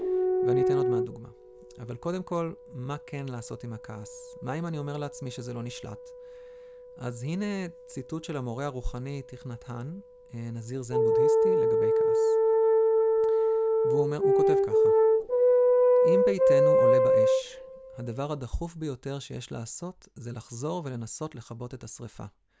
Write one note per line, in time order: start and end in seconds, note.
0.00 1.08 F#4
1.08 10.90 B4
10.91 14.18 A4
14.19 14.70 G4
14.70 15.24 A4
15.29 16.37 B4
16.37 17.46 C5